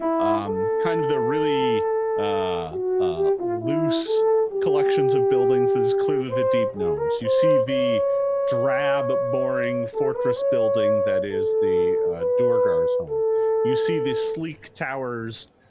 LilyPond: \new Staff \with { instrumentName = "horn" } { \time 4/4 \tempo 4 = 133 e'4 a'2.~ | a'2 fis'4 g'8 f'8 | e'4 a'4 g'2~ | g'2 c''4 gis'8 ais'8 |
c''4 cis''2.~ | cis''2 a'8 b'8 cis''4~ | cis''4 a'2 b'4~ | b'4 a'2. | }